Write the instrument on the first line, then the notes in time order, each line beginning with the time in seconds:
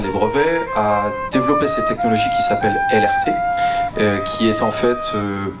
flute
0.02 A#4
0.66 C5
1.31 D5
1.62 D#5
1.96 F5
2.60 G5
3.25 F5
3.92 D#5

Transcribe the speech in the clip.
des brevets, a développé cette technologie qui s'appelle LRT, euh, qui est en fait euh,